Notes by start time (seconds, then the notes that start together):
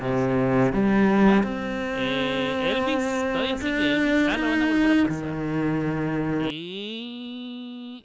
0.00 C3
0.72 G3
1.43 C4
3.60 D4
4.34 D#4
5.08 D#3